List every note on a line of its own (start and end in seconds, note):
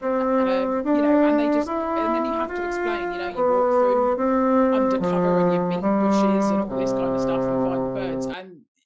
0.01 0.83 C4
0.83 1.66 D4
1.66 2.48 E4
2.48 3.31 F4
3.35 4.17 B3
4.17 4.99 C4
4.99 5.81 F3
5.81 6.64 G3
6.68 8.34 C3